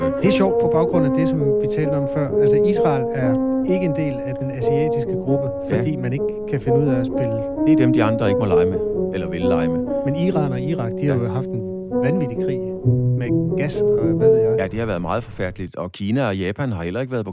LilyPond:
\new Staff \with { instrumentName = "tuba" } { \time 4/4 \tempo 4 = 131 cis'8 c'8 ais4 c'4 gis4 | cis'4 gis4 ais4 c'4 | cis'2 ais4 fis8 cis'8~ | cis'8 fis4 gis4 ais8 c'8 cis'8~ |
cis'8 dis'4 cis'8 b8 a8 gis8 fis8~ | fis8 b4 cis'4 fis4.~ | fis2 b4 fis4 | b,4 e8 fis8 gis8 e8 a4 | }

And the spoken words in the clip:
Øh... Det er sjovt på baggrund af det, som vi talte om før. Altså, Israel er ikke en del af den asiatiske gruppe, fordi ja. man ikke kan finde ud af at spille... Det er dem, de andre ikke må lege med, eller vil lege med. Men Iran og Irak, de ja. har jo haft en vanvittig krig med gas og hvad ved jeg. Ja, det har været meget forfærdeligt, og Kina og Japan har heller ikke været på